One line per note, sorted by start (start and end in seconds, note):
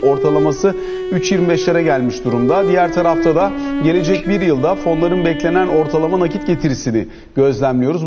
0.00 0.55 G4
0.55 2.24 F#4
2.25 2.80 G4
2.80 3.37 E4
3.38 3.94 C#4
3.94 4.22 D4
4.22 4.51 E4
4.55 6.81 D4